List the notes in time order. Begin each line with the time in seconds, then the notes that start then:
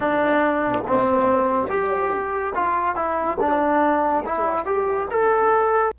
0.00 D4
0.87 C4
1.69 G4
2.54 F4
2.95 E4
3.40 D4
4.25 E4
4.65 G4
5.10 A4